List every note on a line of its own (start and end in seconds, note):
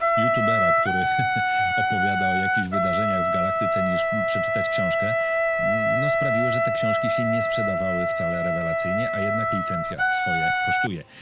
0.00 0.85 E5
0.85 2.67 F#5
2.71 9.98 E5
9.98 10.87 F#5